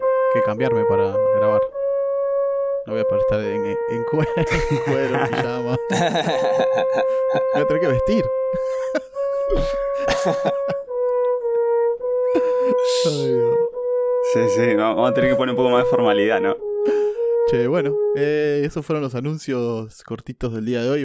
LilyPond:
\new Staff \with { instrumentName = "horn" } { \time 4/4 \tempo 4 = 105 c''4 ais'4 c''4 cis''4~ | cis''4 c''4 ais'2~ | ais'2. c''4~ | c''1 |
cis''2. b'4 | ais'4 b'2 ais'4 | b'2 cis''4 b'4~ | b'8 ais'8 gis'4 ais'4 gis'4 | }